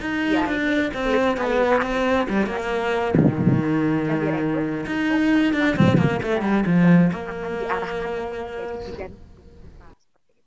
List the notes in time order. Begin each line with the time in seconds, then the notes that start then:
0.00 D#4
0.46 D4
0.94 C4
1.37 B3
1.81 C4
2.29 G3
2.46 A#3
3.16 D#3
4.86 D#4
5.53 D4
5.76 C4
5.97 A#3
6.22 A3
6.41 G3
6.66 F3
7.12 A#3